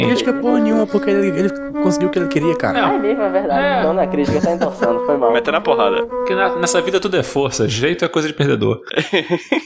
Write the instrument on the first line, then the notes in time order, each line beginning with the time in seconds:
bassoon
0.00 B3
0.21 C#4
0.43 D4
0.87 C#4
1.72 D4
2.14 C#4
2.40 B3
2.58 C#4
3.49 F#3
4.76 B3
5.20 A#3
5.44 G#3
5.63 A#3
6.08 B3